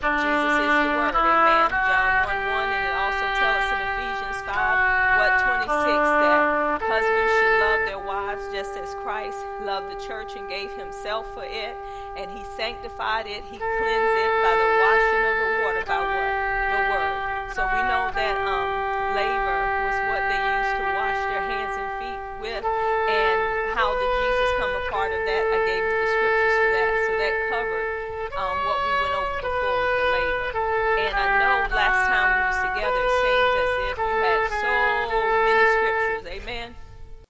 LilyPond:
\new Staff \with { instrumentName = "oboe" } { \time 4/4 \tempo 4 = 53 d'4 e'8 fis'8 g'2 | fis'4 d'4 a'4 g'4~ | g'1 | a'2 g'4. fis'8 |
g'1 | a'4 b'4 a'2~ | a'4 cis''4 b'4 a'8 g'8 | fis'4 b'4 a'8 gis'8 a'4 | }